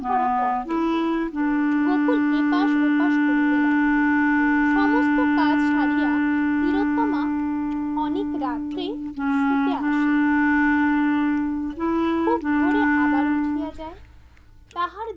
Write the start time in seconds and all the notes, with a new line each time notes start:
0.00 B3
0.65 E4
1.31 D4
9.14 C#4
9.78 D4
11.76 E4
12.40 D4